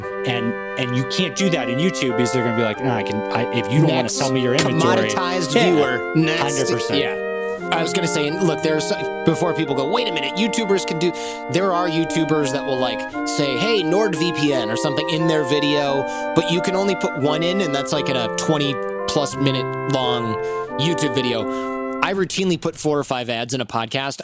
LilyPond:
<<
  \new Staff \with { instrumentName = "trumpet" } { \time 4/4 \tempo 4 = 87 d''2 e''4 f''4 | g''2 dis''2 | f''4 d''4 dis''4 f''4 | g''2 f''2~ |
f''4 g''4 gis''4 f''4 | g''8 gis''8 ais''4 a''4 g''4 | f''4 e''4 d''2 | c''2 d''4 e''4 | }
  \new Staff \with { instrumentName = "horn" } { \time 4/4 b'2 c''2 | b'2 g'2 | f'2 ais'4 gis'4 | g'8 gis'8 ais'2.~ |
ais'2 c''4 ais'4~ | ais'4 c''2 d''4~ | d''4 c''2 b'4 | g'4 a'4 g'2 | }
  \new Staff \with { instrumentName = "trombone" } { \time 4/4 g'2. a'4 | d'2 c'2~ | c'4 ais2 c'8 d'8 | dis'2 d'2~ |
d'4 dis'2 f'4 | dis'8 f'8 g'4 f'4 d'4~ | d'4 g'4 a'4 g'8 f'8 | e'4 f'4 d'4 c'4 | }
  \new Staff \with { instrumentName = "tuba" } { \time 4/4 g2 c'4 a4 | g2 c'2 | a4 ais8 a8 g4 f4 | dis8 f8 g8 gis8 ais2~ |
ais4 dis'8 d'8 c'4 d'4 | dis'4 e'4 f'4 b4~ | b4 c'4 f4 g4 | c4 a4 b4 c'4 | }
>>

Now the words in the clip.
And and you can't do that in YouTube because they're going to be like, nah, I can. I, if you don't want to sell me your inventory, commoditized Yeah, viewer. Next, 100%. Yeah. I was going to say, and look, there's before people go, wait a minute, YouTubers can do. There are YouTubers that will like say, "Hey, NordVPN" or something in their video, but you can only put one in, and that's like in a 20 plus minute long YouTube video. I routinely put four or five ads in a podcast.